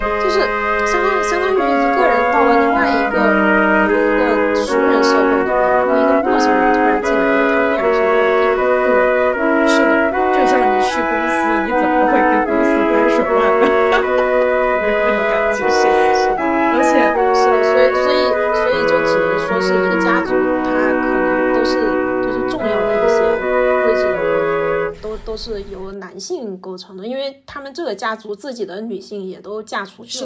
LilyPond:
<<
  \new Staff \with { instrumentName = "flute" } { \time 4/4 \tempo 4 = 77 dis''2 f''2 | dis''4 b'4 cis''4 dis''8 e''8 | fis''4 e''2 dis''4 | e''4 fis''4 gis''4 fis''4 |
e''2 dis''4. e''8 | fis''4 gis''4 fis''8 e''8 dis''4 | cis''2 b'2~ | b'4 e''4 dis''4 cis''4 | }
  \new Staff \with { instrumentName = "trumpet" } { \time 4/4 c''2 cis''4. b'8 | ais'4 gis'4 fis'2 | gis'4 b'4 cis''4 b'4 | ais'4 b'2~ b'8 a'8 |
gis'4 cis''4 b'2~ | b'4 e''8 dis''8 cis''4. b'8~ | b'4 ais'4 fis'2~ | fis'4 b'2. | }
  \new Staff \with { instrumentName = "clarinet" } { \time 4/4 gis'2. cis'4 | dis'2 cis'4 b8 cis'8 | dis'4 gis'4 fis'2 | e'4 fis'4 e'4 dis'4 |
e'4 fis'2 gis'4 | fis'4 e'4 fis'4. gis'16 a'16 | gis'4 fis'8 e'8 dis'2~ | dis'4 gis'4 fis'4 gis'4 | }
  \new Staff \with { instrumentName = "bassoon" } { \time 4/4 gis2 cis'8 b8 ais8 gis8 | g4 gis4 ais4 b4 | c'4 cis'4 ais4 b4 | cis'4 dis'4 e'4 b4 |
cis'8 b8 ais4 b4 gis4 | dis4 cis8 b8 ais4 b4 | e4 fis4 b,2~ | b,4 gis8 ais8 b4 e4 | }
>>